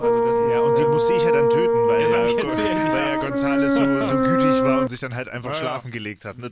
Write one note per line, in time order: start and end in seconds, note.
0.00 2.43 A#3
2.45 3.26 D#4
3.28 4.06 C#4
4.06 4.87 C4